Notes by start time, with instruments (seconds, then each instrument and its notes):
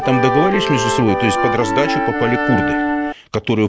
0.00 bassoon B3, clarinet G4, oboe D5, flute G5
0.51 bassoon A3, oboe C5, flute A5
1.04 bassoon B3, oboe D5, flute G5
1.32 clarinet F4
1.56 bassoon C#4, clarinet E4, oboe A4, flute A5
1.85 flute G5
2.09 clarinet D4, bassoon D4, flute F#5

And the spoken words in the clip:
там договорились между собой, то есть под раздачу попали курды которые,